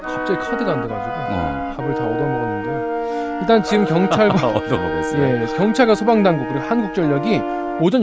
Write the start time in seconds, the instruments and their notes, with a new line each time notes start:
0.00 bassoon B3, clarinet D#4, oboe F#4, flute D#5
0.44 bassoon A#3, clarinet C#4
0.87 bassoon G#3, clarinet B3, oboe B4, flute F5
1.34 clarinet C#4
1.76 bassoon D#3, clarinet D#4, oboe A#4, flute F#5
2.61 bassoon A#3, flute F5
3.07 clarinet D4
3.49 bassoon D#3, clarinet D#4, flute F#5
4.39 flute G5
6.12 bassoon D#4, flute G#5
6.98 bassoon D4, clarinet F4, flute F5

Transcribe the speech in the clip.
갑자기 카드가 안 돼가지고 어. 밥을 다 얻어 먹었는데요. 일단 지금 경찰과 얻어 먹었어요. 예, 경찰과 소방당국 그리고 한국전력이 오전